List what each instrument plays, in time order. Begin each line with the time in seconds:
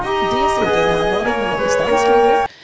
0.00 double bass D#4, trombone G4, violin D#5, flute A#5
0.63 double bass B3, trombone G#4, flute G#5
1.24 double bass A#3, trombone A#4, violin C#5
1.57 double bass G#3, trombone B4
1.87 double bass A#3, trombone A#4, flute G5